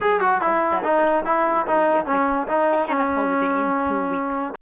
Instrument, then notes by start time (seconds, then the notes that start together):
trombone
0.00 G#4
0.20 F#4
0.41 E4
0.83 D#4
1.25 E4
1.67 D#4
2.05 C#4
2.47 D#4
2.88 C#4